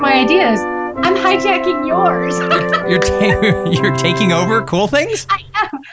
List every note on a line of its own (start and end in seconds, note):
0.00 0.95 B3
0.00 0.92 D4
0.00 0.49 G4
0.00 0.94 D5
0.49 0.93 F4
0.92 2.80 C4
0.92 1.90 C4
0.92 1.87 E4
0.92 1.89 E5
1.88 2.82 F3
1.88 2.81 A4
1.88 3.74 D5
2.81 3.76 G3
2.81 3.75 B3
2.81 4.70 G4
3.74 4.69 C3
3.74 4.70 E4
3.74 4.68 C5